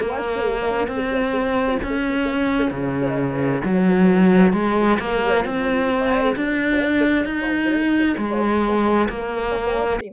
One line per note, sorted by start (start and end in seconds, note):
0.00 0.87 A#3
0.87 1.78 C4
1.83 2.70 C#4
2.70 3.61 C#3
3.64 4.52 F#3
4.52 4.98 G#3
4.99 5.44 A#3
5.44 6.35 C4
6.36 7.25 D4
7.25 8.16 D#4
8.17 9.08 G#3
9.09 10.00 A#3